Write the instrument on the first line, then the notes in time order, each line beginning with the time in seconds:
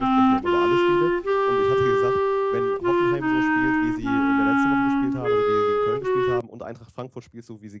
clarinet
0.00 C4
0.43 F4
1.23 G4
2.81 F4
3.18 D#4
4.02 C#4
5.21 G#4
6.00 F#4